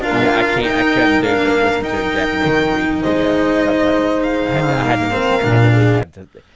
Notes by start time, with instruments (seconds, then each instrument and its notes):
0.00 double bass D4, cello F4, horn A#4, violin F5
0.62 cello D#4, double bass D#4, violin G5
1.22 cello A#3, double bass D4, violin F5
1.81 cello D#4, double bass D#4, violin G5
2.44 double bass D#3
3.01 double bass G#3, horn C5, violin D#5
4.22 violin F5
4.83 double bass A#3, horn A#4
5.10 cello C4
5.42 double bass A#2, cello D4
5.73 horn G#4